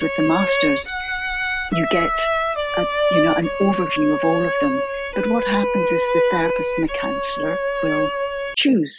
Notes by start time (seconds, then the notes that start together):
0.00 C#5
0.85 F#5
1.71 E5
2.55 D5
3.43 C#5
5.12 B4
6.88 C#5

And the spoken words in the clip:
with the masters, you get a, you know, an overview of all of them. But what happens is the therapist and the counselor will choose